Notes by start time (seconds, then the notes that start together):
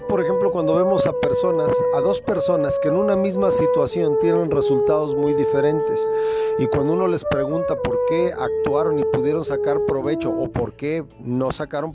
0.00 B4
0.56 C#5
1.10 B4
2.23 C#5
3.33 B4
3.89 A4
4.44 G#4
4.99 A4
7.22 D5
7.49 C#5
7.77 B4
8.34 A4
9.43 G#4
9.98 E4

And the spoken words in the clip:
por ejemplo, cuando vemos a personas, a dos personas que en una misma situación tienen resultados muy diferentes. Y cuando uno les pregunta por qué actuaron y pudieron sacar provecho o por qué no sacaron